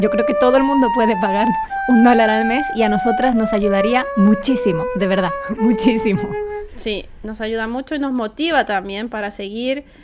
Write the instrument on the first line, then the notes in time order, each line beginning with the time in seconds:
flute
0.00 D5
0.55 A#5
1.10 A5
1.69 G5
2.76 F#5
3.33 E5
3.61 D5
3.88 C#5
4.46 B4
4.98 C#5
5.56 A4
6.12 G#4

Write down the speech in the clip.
Yo creo que todo el mundo puede pagar un dólar al mes y a nosotras nos ayudaría muchísimo, de verdad, muchísimo. Sí, nos ayuda mucho y nos motiva también para seguir